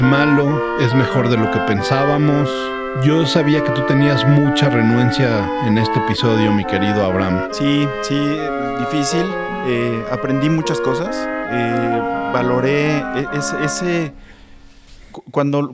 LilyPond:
<<
  \new Staff \with { instrumentName = "flute" } { \time 4/4 \tempo 4 = 136 ais'4 d''4 e''4 f''4 | g''4 e''2. | d''4 e''4 fis''2 | gis''4 a''4 gis''4 fis''4 |
e''4 dis''2 f''4~ | f''4 gis''4 dis''2 | cis''4 dis''4 f''2 | dis''2 cis''2 | }
  \new Staff \with { instrumentName = "oboe" } { \time 4/4 f'4 ais'2 c''4 | d''4 c''2 a'4~ | a'1 | b'4 cis''4 b'4 a'4 |
gis'8 ais'8 c''2 cis''4~ | cis''2. c''4 | ais'4 gis'2 ais'4~ | ais'4 gis'8 fis'8 f'2 | }
  \new Staff \with { instrumentName = "clarinet" } { \time 4/4 d'4 f'4 g'4 c'4 | g'2.~ g'8 e'8 | f'4 e'4 d'2~ | d'4 e'4 d'4 dis'4 |
e'8 fis'8 gis'2.~ | gis'1 | f'4 dis'4 cis'2~ | cis'4 c'4 gis2 | }
  \new Staff \with { instrumentName = "bassoon" } { \time 4/4 ais,4 ais4 a8 g8 a4 | b4 c'2 cis'4 | d'4 cis'4 d'4 cis'4 | b4 a4 b4 c'4 |
cis'4 gis2 cis'4 | cis8 dis8 f8 fis8 gis2 | ais4 c'4 cis'8 c'8 ais8 gis8 | fis4 gis4 cis2 | }
>>